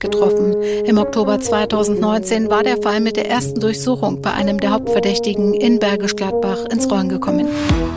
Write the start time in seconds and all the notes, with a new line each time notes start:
0.04 G#3
0.98 C#4
1.21 C4
1.45 A#3
1.72 G#3
1.96 F#3
2.42 G#3
3.37 C#3
4.36 C#4
4.60 C4
4.85 A#3
5.33 G#3
6.29 A#3
6.77 C4
7.25 D4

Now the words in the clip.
getroffen. Im Oktober 2019 war der Fall mit der ersten Durchsuchung bei einem der Hauptverdächtigen in in Bergisch Gladbach ins Rollen gekommen.